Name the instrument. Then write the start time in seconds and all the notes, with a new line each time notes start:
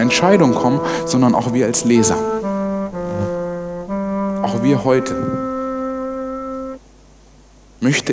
bassoon
0.00 E3
1.93 A3
2.41 G3
2.92 F3
3.87 G3
4.85 C4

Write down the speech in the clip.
Entscheidung kommen, sondern auch wir als Leser. Auch wir heute. Möchte